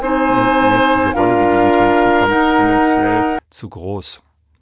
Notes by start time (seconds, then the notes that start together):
0.00 C4 D#4 C5 G#5
1.13 D4 F4 A#4 F5
2.27 D#4 F#5